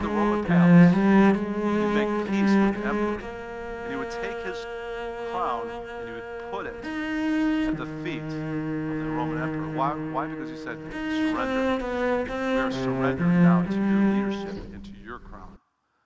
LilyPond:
\new Staff \with { instrumentName = "cello" } { \time 4/4 \tempo 4 = 132 gis4 f4 g4 gis4~ | gis4 g4 gis4 ais4~ | ais1~ | ais2. dis'4~ |
dis'4 dis2.~ | dis1 | dis'4 c'4 b4 c'4 | c4 f4 g2 | }